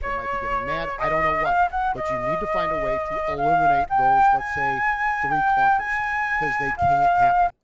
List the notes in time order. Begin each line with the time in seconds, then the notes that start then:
0.02 C#5
0.98 D#5
1.44 F5
1.71 F#5
1.95 D#5
3.37 F5
3.89 G5
4.37 G#5
5.30 G5
5.78 G#5
6.77 F5